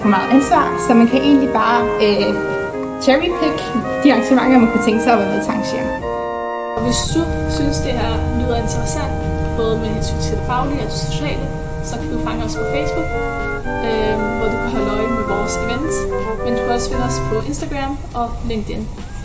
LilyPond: <<
  \new Staff \with { instrumentName = "trumpet" } { \time 4/4 \tempo 4 = 110 dis''4 cis''2 c''4 | ais'4 gis'4 cis''4 dis''4 | f''4 g''4 a''4 ais''4~ | ais''4 g''2.~ |
g''1~ | g''2. f''4~ | f''4 g''4 f''4 e''4 | f''4 d''8 c''8 d''4 c''4 | }
  \new Staff \with { instrumentName = "horn" } { \time 4/4 c''8 ais'8 gis'4 ais'4 gis'4 | g'4 gis'4 ais'4 c''4 | ais'2 c''4 d''4~ | d''4 ais'2.~ |
ais'1~ | ais'2. c''4 | ais'8 gis'8 g'2. | a'4 g'2. | }
  \new Staff \with { instrumentName = "trombone" } { \time 4/4 g'4 f'4 dis'2~ | dis'2 f'8 fis'4 gis'8 | f'4 dis'2 f'4~ | f'4 dis'2.~ |
dis'1~ | dis'1 | cis'4 d'2 c'4~ | c'4. b16 a16 b4 e'4 | }
  \new Staff \with { instrumentName = "tuba" } { \time 4/4 c'4 f4 g4 gis4 | dis'8 cis'8 c'4 ais4 c'4 | d'4 dis'4 c'4 ais4~ | ais4 dis2.~ |
dis1~ | dis2 dis'4 a4 | ais4 b2 c'4 | f4 g2 c4 | }
>>